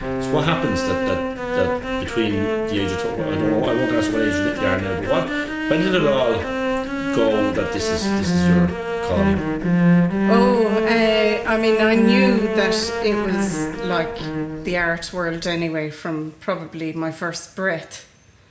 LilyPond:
\new Staff \with { instrumentName = "cello" } { \time 4/4 \tempo 4 = 131 c4 c'2 b4 | c'8 ais8 a4 ais4 dis4 | dis'4 d'4 c'8 ais8 c'8 d'8 | dis'4 gis8 ais8 c'4 cis'4 |
c'8 ais8 a8 g8 f4 ais4 | g8 dis8 f4 g4 a4 | ais4 a4 g4 a4 | ais8 gis8 g8 dis8 ais4 dis4 | }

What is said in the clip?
So what happens that that that between the age of I don't know, I won't ask what age you are now, but what when did it all go that this is this is your calling? Oh, uh, I mean, I knew that it was like the art world anyway from probably my first breath.